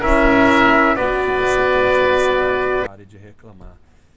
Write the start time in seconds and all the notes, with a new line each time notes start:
0.00 C#4 E4 A#4 E5
0.95 B3 F#4 B4 D5